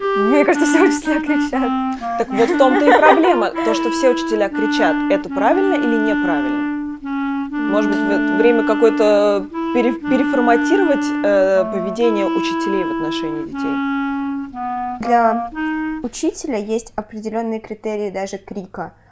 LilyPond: \new Staff \with { instrumentName = "clarinet" } { \time 4/4 \tempo 4 = 120 g'4 d'4 dis'8 d'8 c'4 | ais8 c'8 d'4 g'8 f'8 e'4~ | e'4 d'4. cis'8 d'4~ | d'2 cis'4 d'4~ |
d'2. e'4 | d'2. a4 | e'2. cis'4~ | cis'4 b4 ais4 dis'4 | }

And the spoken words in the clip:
Мне кажется, все учителя кричат. Так вот в том-то и проблема. То, что все учителя кричат, это правильно или неправильно? Может быть, в время какой-то переформатировать э, поведение учителей в отношении детей? Для учителя есть определенные критерии даже крика.